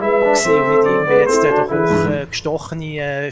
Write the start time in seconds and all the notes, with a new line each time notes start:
0.00 G#3 E4 B4 E5
0.24 D4
0.43 A3 C4 A4
0.84 F#3 D5
1.06 G#3 B3 B4
1.25 A3 C4 E4 C5
1.48 D4 F#4
1.67 E3 E4 G#4 B4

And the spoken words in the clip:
gewesen und nicht irgendwie jetzt äh, der hochgestochene mhm.